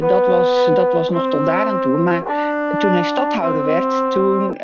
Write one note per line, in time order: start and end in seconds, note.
0.00 1.12 B3
1.12 2.25 C4
2.27 3.40 D4
3.40 4.53 C4